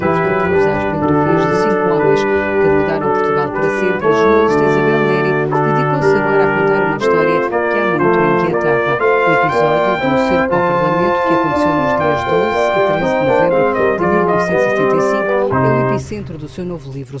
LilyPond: <<
  \new Staff \with { instrumentName = "trumpet" } { \time 4/4 \tempo 4 = 120 b'2 a'2 | b'2 a'4 b'4 | cis''4 d''2 a'4 | ais'2 c''4 d''4 |
c''4 d''4 f''4 g''4~ | g''4 a''2. | g''2. f''8 dis''8 | d''8 dis''4. d''4 c''4 | }
  \new Staff \with { instrumentName = "horn" } { \time 4/4 g'2 fis'8 g'8 a'4~ | a'8 g'4. a'4 g'8 fis'8 | e'4 fis'2. | g'2 f'2~ |
f'2 c''4 d''4 | c''2. d''4~ | d''8 c''8 d''4 c''4. ais'8 | gis'4 g'2. | }
  \new Staff \with { instrumentName = "trombone" } { \time 4/4 e'4 d'2.~ | d'1 | a2. d'4~ | d'2 c'4 ais4 |
a4 ais4 f'2 | e'4 f'2.~ | f'2 dis'8 d'8 c'4 | f'4 b8 c'4 b8 dis'4 | }
  \new Staff \with { instrumentName = "tuba" } { \time 4/4 e8 fis8 g4 d8 e8 fis4 | g2 fis4 g4 | a4 d2. | g2 a4 ais4 |
f4 ais4 a4 ais4 | c'4 f4 f'8 e'8 d'8 c'8 | ais8 a8 ais8 g8 c'8 ais8 gis8 g8 | f4 g2 c4 | }
>>